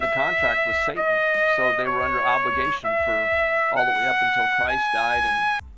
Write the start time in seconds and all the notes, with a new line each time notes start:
0.00 E5
0.96 D#5
1.85 C#5
2.83 E5
3.75 F#5
4.67 G#5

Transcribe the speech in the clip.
the contract with Satan, so they were under obligation for all the way up until Christ died, and